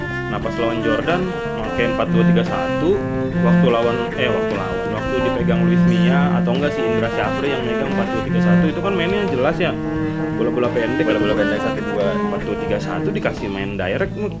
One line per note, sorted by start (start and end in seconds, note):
0.00 0.42 F4
0.44 0.81 E4
0.81 1.01 D4
1.04 1.22 C4
1.22 1.64 A#3
1.64 2.06 C4
2.06 2.47 F3
2.48 2.90 C4
2.90 3.31 C3
3.33 3.70 F3
3.70 4.11 A#3
4.13 4.54 A3
4.55 4.97 A#3
4.98 5.38 C4
5.38 6.63 F3
6.64 7.04 A3
7.04 7.24 A#3
7.24 7.45 C4
7.46 7.64 A#3
7.64 7.84 A3
7.88 8.07 G3
8.07 8.27 C4
8.28 8.69 F3
8.69 9.51 A#3
9.53 10.76 D#3
10.76 11.37 D#4
11.37 11.56 D4
11.56 11.77 C4
11.78 11.99 A#3
11.99 12.41 G#3
12.42 12.81 A#3
12.81 13.22 D#3